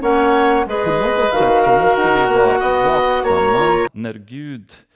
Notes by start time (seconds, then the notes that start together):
0.00 A#3 C#4 C#5 F#5
0.65 G#3 G#4 B4 D#5
1.31 D#3 F#4 F5
1.62 A#4
1.95 D#4 F#5
2.27 A#3
2.59 B3 D#5
3.23 A#3 C#5 A#5
3.56 F4